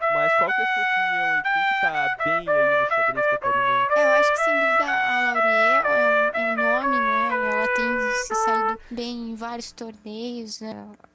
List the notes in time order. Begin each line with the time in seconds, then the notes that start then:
0.00 E5
0.47 F#5
1.43 G5
1.93 F#5
2.18 E5
2.46 D5
2.90 E5
3.16 D5
3.42 C#5
3.89 D5
4.37 E5
4.86 F#5
5.34 E5
5.83 D5
6.33 E5
6.56 D5
6.81 C#5
7.30 B4
8.30 A4